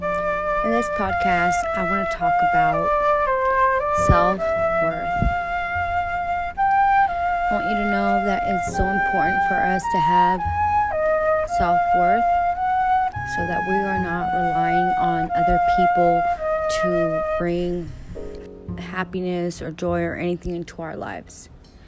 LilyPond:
\new Staff \with { instrumentName = "flute" } { \time 4/4 \tempo 4 = 110 d''2 f''4 e''4 | f''4 d''4 c''4 d''4 | e''4 f''2. | g''4 f''2. |
g''2 ais''4 gis''4 | dis''4 f''2 fis''4 | gis''2 fis''2 | f''2 dis''2 | }